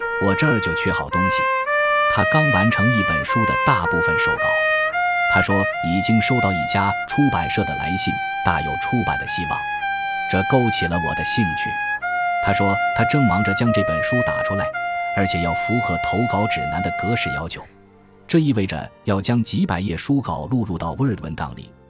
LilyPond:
\new Staff \with { instrumentName = "trumpet" } { \time 4/4 \tempo 4 = 110 ais'2 c''4 d''4 | dis''4 d''4 c''4 ais'4 | dis''4 f''4 dis''8 f''4.~ | f''4 g''2.~ |
g''4 gis''4 g''2 | gis''2 f''2~ | f''4 dis''2 f''4~ | f''1 | }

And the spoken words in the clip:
：“我这儿就缺好东西。”他刚完成一本书的大部分手稿。他说已经收到一家出版社的来信，大有出版的希望，这勾起了我的兴趣。他说他正忙着将这本书打出来，而且要符合投稿指南的格式要求，这意味着要将几百页书稿录入到 Word 文档里，